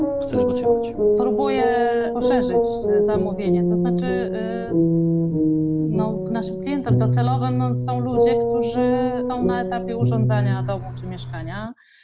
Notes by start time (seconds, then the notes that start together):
0.00 C#4
0.34 B3
0.62 A#3
0.97 G#3
1.57 A#3
2.20 B3
2.51 A#3
2.82 G#3
3.14 F#3
3.44 F3
4.06 F#3
4.70 E3
5.31 D#3
5.92 F#3
6.88 B2
8.13 A#3
8.74 B3
9.41 F#3
10.00 B2